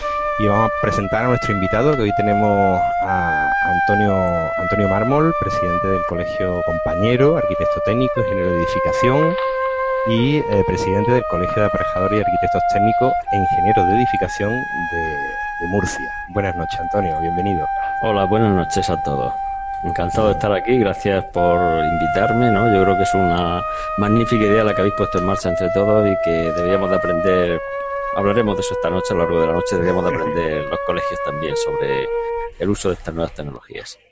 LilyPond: \new Staff \with { instrumentName = "flute" } { \time 4/4 \tempo 4 = 59 d''4 e''4 f''4 g''4 | e''4 d''4 dis''4 d''4 | c''2 ais'4 dis''4 | f''4 g''4 gis''2 |
g''1~ | g''4 f''2 dis''4~ | dis''4 e''4 dis''4 cis''4 | b'2 cis''4 ais'4 | }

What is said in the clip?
y vamos a presentar a nuestro invitado, que hoy tenemos a Antonio, Antonio Mármol, presidente del Colegio Compañero, arquitecto técnico, ingeniero de edificación y eh, presidente del Colegio de Aparejadores y Arquitectos Técnicos e Ingenieros de Edificación de, Murcia. Buenas noches, Antonio, bienvenido. Hola, buenas noches a todos. Encantado de estar aquí, gracias por invitarme, ¿no? Yo creo que es una magnífica idea la que habéis puesto en marcha entre todos y que deberíamos de aprender hablaremos de eso esta noche, a lo largo de la noche deberíamos de aprender los colegios también sobre el uso de estas nuevas tecnologías.